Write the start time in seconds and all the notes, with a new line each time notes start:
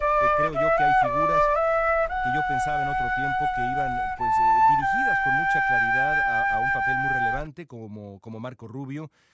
0.00 D5
0.54 E5
0.77 F#5
1.03 D5
1.55 E5
2.09 F#5
4.18 A5
4.81 G5